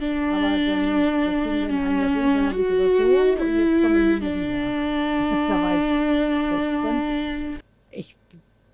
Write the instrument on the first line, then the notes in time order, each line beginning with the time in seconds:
viola
0.00 D4
1.69 C#4
2.51 F#4
3.38 E4
4.21 D4